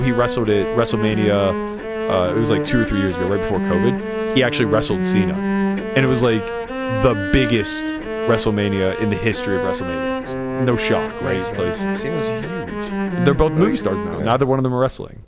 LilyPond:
\new Staff \with { instrumentName = "cello" } { \time 4/4 \tempo 4 = 135 b4 a4 gis8 fis8 gis4 | a4 d4 d'8 cis'8 b8 a8 | g4 a4 d4 fis4 | g4 a4 ais4 c'4 |
d'4 dis'4 a4 ais4~ | ais4 b4 c'4 c4 | a4 ais4 a8 g8 a4 | ais8 gis8 g8 f8 dis4 gis4 | }